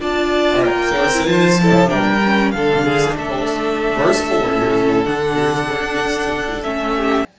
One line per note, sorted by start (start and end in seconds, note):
0.00 0.63 D4
0.00 0.95 F4
0.00 0.63 D5
0.00 0.63 A5
0.63 0.94 A#3
0.63 1.28 A#4
0.63 1.26 G5
0.96 1.27 C4
0.96 1.12 D4
1.12 1.26 E4
1.26 1.90 F3
1.26 1.57 F4
1.26 1.61 C5
1.26 1.89 A5
1.60 1.87 E4
1.60 1.89 A4
1.87 2.54 G3
1.87 2.19 D4
1.87 2.52 A#4
1.87 2.51 G5
2.25 2.54 C#4
2.51 3.15 D3
2.51 4.42 D4
2.51 2.85 A4
2.51 3.14 F5
2.85 3.16 G#4
3.15 4.42 A3
3.15 6.95 A4
3.15 5.04 E5
4.42 5.06 A2
4.42 5.04 C#4
5.04 5.69 D3
5.04 6.62 D4
5.04 6.62 F#5
5.69 6.64 D4
6.63 7.25 A3
6.63 7.25 C#4
6.63 7.25 E5
6.95 7.25 G4